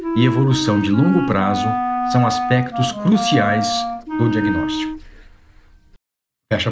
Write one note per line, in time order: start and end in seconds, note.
0.00 0.45 E4
0.45 0.89 D#4
0.89 1.34 C#4
1.36 2.70 B3
2.70 2.91 A#3
2.91 3.11 G#3
3.11 4.01 A#3
4.07 4.96 D#4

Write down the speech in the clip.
e evolução de longo prazo são aspectos cruciais do diagnóstico. Fecha